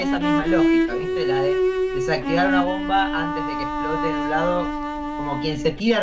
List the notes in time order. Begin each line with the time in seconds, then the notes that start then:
0.00 C#4
0.21 D4
0.45 E4
0.88 F#4
2.22 C#4
2.66 D4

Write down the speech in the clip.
esa misma lógica, ¿viste? La de desactivar una bomba antes de que explote en un lado, como quien se tira